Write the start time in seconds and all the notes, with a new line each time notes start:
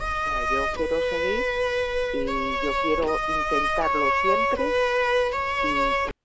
0.00 D#5
0.75 B4
2.27 C#5
3.07 D#5
3.81 C#5
4.56 B4
5.32 C#5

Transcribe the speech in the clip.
O sea, yo quiero seguir y yo quiero intentarlo siempre y